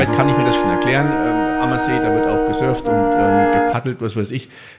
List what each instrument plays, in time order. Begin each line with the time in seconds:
0.00 bassoon D4, clarinet F4, oboe A#4, flute G#5
0.94 bassoon D#4, clarinet D#4, flute F#5
1.86 bassoon D#3
2.82 bassoon A#3, clarinet D4, flute F5
3.24 oboe G#4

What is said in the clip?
weit kann ich mir das schon erklären. Ähm, Ammersee, da wird auch gesurft und ähm, gepaddelt, was weiß ich.